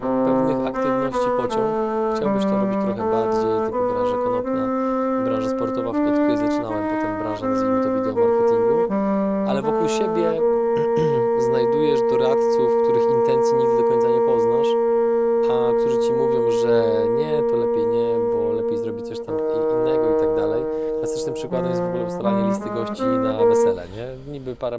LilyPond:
\new Staff \with { instrumentName = "bassoon" } { \time 4/4 \tempo 4 = 81 c4 c'8 b8 a4 g4 | a4 b4 c'2 | d'4 dis'4 c'4 ais4 | g4 a4 ais2~ |
ais1~ | ais1~ | ais2 dis2~ | dis4 f4 g8 gis8 c'8 ais8 | }